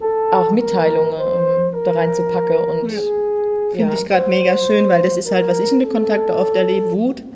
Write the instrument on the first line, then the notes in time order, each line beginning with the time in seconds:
horn
0.00 A4
0.58 A#4
1.17 C5
1.73 A#4
2.89 G#4
3.78 A#4
4.10 C5
5.25 A#4
5.82 A4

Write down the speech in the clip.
auch Mitteilungen ähm, da reinzupacken und Ja. Finde Ja. ich gerade mega schön, weil das ist halt, was ich in den Kontakten oft erlebe, Wut.